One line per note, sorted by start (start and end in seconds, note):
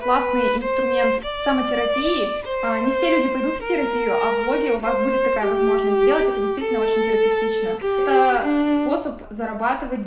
0.00 0.60 B4
0.61 1.21 C5
1.23 2.43 D5
2.44 3.59 C5
3.59 4.79 A#4
4.83 5.41 C5
5.41 6.60 G4
6.60 7.80 A4
7.81 8.41 G4
8.42 9.02 D4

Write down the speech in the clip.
классный инструмент самотерапии, не все люди пойдут в терапию, а в блоге у вас будет такая возможность сделать. Это действительно очень терапевтично. Это способ зарабатывать